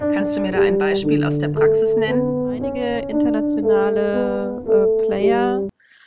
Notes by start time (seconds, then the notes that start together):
0.00 D4
0.54 G3
1.03 D3
1.55 A3
2.07 B3
2.60 C#4
3.12 D4
3.62 A3
4.13 B3
4.66 A3
5.19 G3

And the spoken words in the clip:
Kannst du mir da ein Beispiel aus der Praxis nennen? Einige internationale äh, Player